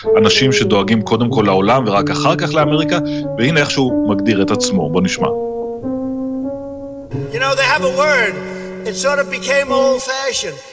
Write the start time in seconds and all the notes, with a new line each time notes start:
0.04 A3
0.34 G#3
0.61 F#3
1.29 C#3
1.94 D3
2.62 D4
3.21 C#4
3.88 D4
4.52 B3
5.18 A#3
5.82 C4
6.43 C#4
7.13 C#3
7.76 F#3
9.67 B3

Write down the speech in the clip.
אנשים שדואגים קודם כל לעולם ורק אחר כך לאמריקה, והנה איך שהוא מגדיר את עצמו. בוא נשמע. You know, they have a word. It sort of became old fashioned.